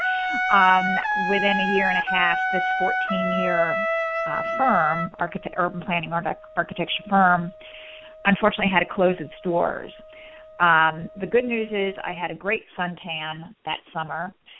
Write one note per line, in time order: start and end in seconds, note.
0.00 1.02 F#5
1.03 2.04 G#5
2.06 3.07 F#5
3.07 5.09 E5
5.09 12.19 D#5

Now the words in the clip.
um, within a year and a half, this 14 year uh, firm, architect, urban planning architecture firm, unfortunately had to close its doors. Um, the good news is I had a great suntan that summer.